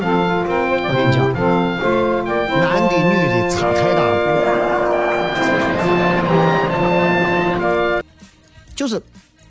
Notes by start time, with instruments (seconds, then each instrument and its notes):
0.00 double bass F3, saxophone C4 A4, oboe F5
0.24 saxophone F4
0.46 double bass C4, saxophone A#4, oboe G5
0.69 saxophone C5
0.82 saxophone D5
0.90 double bass C3, saxophone E4 C5
1.13 saxophone G4
1.34 double bass F3, saxophone C4 A4, oboe F5
1.79 double bass A3, saxophone F4 C5
2.25 double bass A#3, saxophone D5, oboe G5
2.45 double bass C4, saxophone E4 C5
2.67 double bass F3, saxophone F4, oboe A5
3.54 double bass A#3, saxophone D5, oboe F5
4.91 oboe G5
5.33 double bass C4, saxophone E4 C5
5.77 double bass F3, saxophone F4, oboe A5
6.25 double bass E3, saxophone G4, oboe A#5
6.69 double bass F3, saxophone F4, oboe A5
7.58 double bass A#3, saxophone D5, oboe F5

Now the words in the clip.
我跟你讲，男的女的差太大了，就是